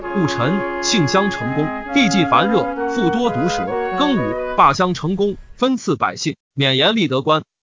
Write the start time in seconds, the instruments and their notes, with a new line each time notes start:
0.00 bassoon C#3, clarinet F4, oboe G#4, flute C#5
1.38 bassoon G#3, clarinet C4, flute D#5
1.83 clarinet C#4, bassoon C#4, flute F5
2.30 bassoon B3
2.74 bassoon A#3, oboe F#4, flute F#5
3.22 bassoon G#3, clarinet G#4, oboe B4, flute F5
3.66 bassoon A#3, clarinet F#4, oboe C#5, flute F#5
3.90 bassoon F#3
4.13 bassoon B3, flute D#5
4.36 oboe B4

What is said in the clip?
戊辰，幸乡成功，地既烦热，复多毒蛇。庚午，罢乡成功，分赐百姓，免严立德官。